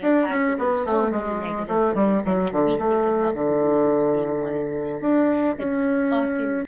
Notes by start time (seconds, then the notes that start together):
0.02 D4
0.29 C#4
0.58 B3
0.85 A3
1.11 G#3
1.68 A3
1.94 G3
2.25 F#3
2.52 D3
2.78 A3
3.34 D3
5.01 D4
5.57 C#4